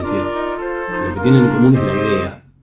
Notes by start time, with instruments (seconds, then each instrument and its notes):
0.00 bassoon D4, clarinet F4, oboe A#4, flute D5
0.33 bassoon D#4
0.56 bassoon F4, oboe A4, flute C5
0.87 bassoon F3, clarinet D#4
1.14 bassoon A#3, clarinet D4, oboe F4, flute A#4
1.70 bassoon C4, clarinet G4, oboe C5, flute D#5